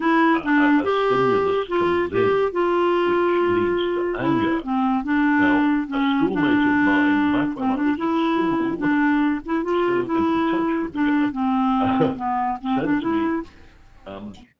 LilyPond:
\new Staff \with { instrumentName = "clarinet" } { \time 4/4 \tempo 4 = 143 e'4 d'4 g'2 | f'4 g'4 f'2~ | f'2 e'4 c'4 | d'2 cis'4 d'4~ |
d'2 c'8 d'8 e'4~ | e'4 d'4. e'8 f'4 | e'2 d'4 c'4~ | c'4 b4 c'8 d'8 e'4 | }